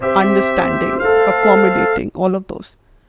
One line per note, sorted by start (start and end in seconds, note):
0.00 0.99 C4
0.00 1.01 G4
0.00 1.98 C5
0.00 0.99 E5
0.99 1.98 A3
0.99 1.98 A4
0.99 1.98 F5